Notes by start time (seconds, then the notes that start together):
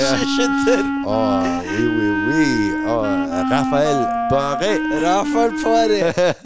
0.00 C#4
1.08 C4
1.65 D#4
3.00 C#4
3.28 C4
3.82 A#3
4.64 D#4
5.20 D4
5.47 D#4